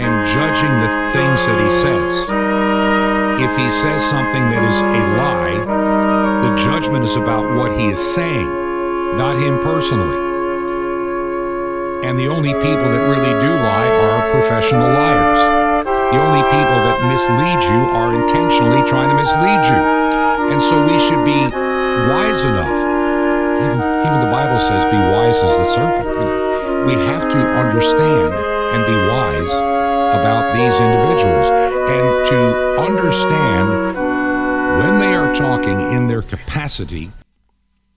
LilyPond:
<<
  \new Staff \with { instrumentName = "flute" } { \time 4/4 \tempo 4 = 53 c''4 cis''4 dis''4 c''4 | cis''4 dis''8 cis''8 c''4 cis''4~ | cis''2. e''4~ | e''4 f''4 g''4 a''4 |
ais''4 g''8 gis''8 ais''4 gis''4~ | gis''4 fis''4. f''8 dis''4~ | dis''2 f''4 fis''8 f''8 | dis''4 cis''4 b'2 | }
  \new Staff \with { instrumentName = "oboe" } { \time 4/4 gis'2 ais'4 gis'4~ | gis'4 ais'4 gis'2~ | gis'2. cis''4~ | cis''4 d''4 c''2 |
ais'2. dis''4 | ais'1 | gis'8 ais'8 c''4 cis''2 | b'4 ais'4 fis'2 | }
  \new Staff \with { instrumentName = "clarinet" } { \time 4/4 dis'4 f'4 dis'2 | f'4 dis'2 f'4~ | f'2. gis'4 | a'2 g'4 f'4~ |
f'4 dis'4 f'4 fis'4 | f'4 dis'4. f'8 fis'8 f'8 | dis'4 gis'2 fis'4~ | fis'4. e'8 d'2 | }
  \new Staff \with { instrumentName = "bassoon" } { \time 4/4 gis4 f4 g4 gis4 | g8 f8 g4 gis4 cis4~ | cis2. cis'4 | a4 d'4 e'4 f'4 |
d'4 dis'4 d'4 c'4 | d'4 dis'4 dis4 dis'8 cis'8 | c'8 ais8 gis4 cis'4 ais4 | b4 fis4 b,2 | }
>>